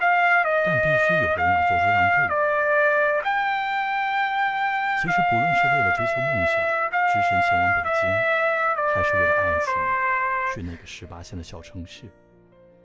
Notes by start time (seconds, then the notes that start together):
0.00 F5
0.44 D#5
1.37 F5
2.29 D5
3.23 G5
5.07 F5
5.97 E5
6.91 F5
7.84 E5
8.75 D5
9.66 C5